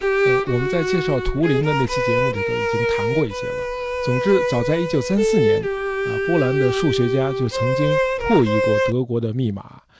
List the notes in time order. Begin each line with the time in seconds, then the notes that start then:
0.01 G4
0.46 F#4
1.42 G#4
1.63 A#4
1.87 B4
2.33 A#4
3.29 B4
5.16 A4
5.62 G4
7.50 C5
8.19 A#4
8.45 C5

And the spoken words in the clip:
呃，我们在介绍图灵的那期节目里头已经谈过一些了。总之，早在1934年，啊，波兰的数学家就曾经破译过德国的密码，